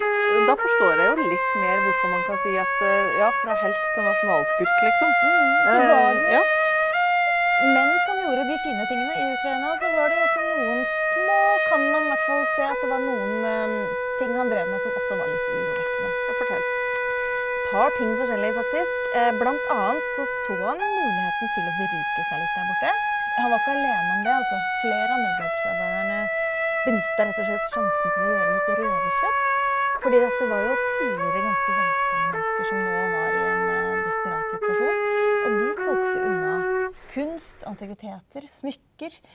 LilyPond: \new Staff \with { instrumentName = "trumpet" } { \time 4/4 \tempo 4 = 52 gis'8 ais'8 c''4 cis''4 dis''4 | f''4 dis''4 f''4 fis''4~ | fis''8 e''8 dis''2 b'4~ | b'1~ |
b'2 gis''2~ | gis''4 fis''4 e''2 | d''4 cis''4 b'4 cis''4 | a'2 gis'4 fis'4 | }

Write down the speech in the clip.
Da forstår jeg jo litt mer hvorfor man kan si at ja, fra helt til nasjonalskurk, liksom. Mm, så var det jo... Ja mens han gjorde de fine tingene i Ukraina, så var det jo også noen små Kan man i hvert fall se at det var noen um, ting han drev med som også var litt urovekkende. Fortell. Et par ting forskjellig, faktisk. Eh, blant annet så, så han muligheten til å berike seg litt der borte. Han var ikke alene om det. altså. Flere av nødhjelpsarbeiderne benytta rett og slett sjansen til å gjøre litt røverkjøp. Fordi dette var jo tidligere ganske velstående mennesker som nå var i en uh, desperat situasjon. Og de solgte unna kunst, antikviteter, smykker,